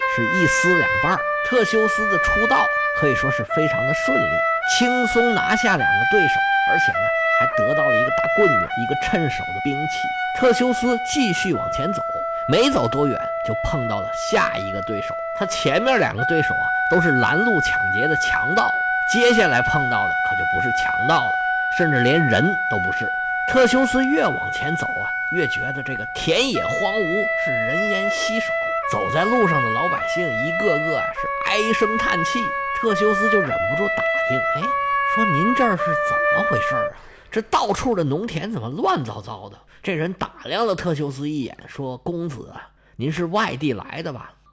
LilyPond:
\new Staff \with { instrumentName = "trumpet" } { \time 4/4 \tempo 4 = 52 c''4 d''2 e''4 | fis''4 g''4 e''8 dis''8 e''8 fis''8~ | fis''2 e''2~ | e''2 fis''2~ |
fis''1~ | fis''2. e''4~ | e''4 cis''4 e''4 cis''4~ | cis''8 d''8 e''4 cis''4 d''4 | }